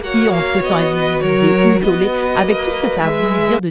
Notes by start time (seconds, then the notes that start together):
0.00 A#3 F#4 C#5 F#5
0.32 F5
0.60 B3 D#5
0.92 B4
1.20 F#3 A#4 C#5
1.82 B3 B4 D#5
2.40 A#3
3.00 G#3 G#4 E5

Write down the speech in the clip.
qui ont, se sont invisibilisés, isolés, avec tout ce que ça a voulu dire de